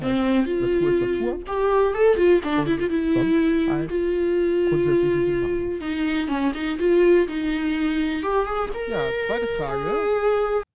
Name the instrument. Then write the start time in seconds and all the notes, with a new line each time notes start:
viola
0.01 C4
0.46 F4
1.46 G4
1.94 A4
2.16 F4
2.43 D4
2.66 E4
2.79 F4
2.89 E4
3.89 F4
5.80 D#4
6.28 C#4
6.54 D#4
6.79 F4
7.28 D#4
8.23 G4
8.45 G#4
8.73 A#4
9.68 G#4